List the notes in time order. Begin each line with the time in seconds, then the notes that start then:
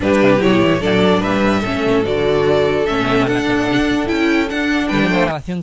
0.00 G3 D4 G4 B4
0.38 F#3 E4 C#5
0.61 E3
0.80 F#3 D4 A4 D5
1.20 G3 B4 E5
1.60 A3 C#4 A4
2.03 D3 F#4 D5
2.86 A3 C#4 E5
3.26 D4 F#5
4.06 C#4 E4 G5
4.49 D4 F#5
4.87 G3 B4 G5
5.09 A3 C5